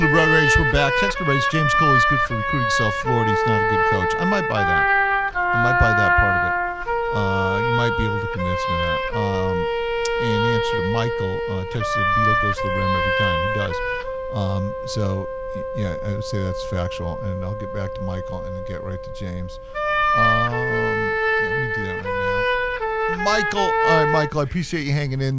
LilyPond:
\new Staff \with { instrumentName = "oboe" } { \time 4/4 \tempo 4 = 79 a'4 b'8 cis''8 d''4 cis''4 | a'2 g'4 f'4~ | f'4 ais'2 c''4 | ais'2.~ ais'8 d''8~ |
d''8 c''4. b'8 c''4.~ | c''1~ | c''2 d''4 a'4~ | a'4 b'4 a'8 gis'8 a'4 | }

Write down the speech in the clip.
the Road Rage. We're back. Texter writes James Coley's good for recruiting South Florida. He's not a good coach. I might buy that. I might buy that part of it. Uh, you might be able to convince me of that. Um, in answer to Michael, uh, texted Beetle goes to the rim every time. He does. Um, so, yeah, I would say that's factual. And I'll get back to Michael and then get right to James. Um, yeah, let me do that right now. Michael, all right, Michael, I appreciate you hanging in